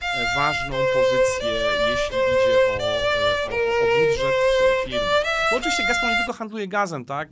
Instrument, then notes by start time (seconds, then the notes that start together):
violin
0.01 F5
0.71 C5
1.40 D5
2.11 C5
2.79 D5
3.50 A#4
4.16 C5
4.91 D5
5.23 E5
5.61 F5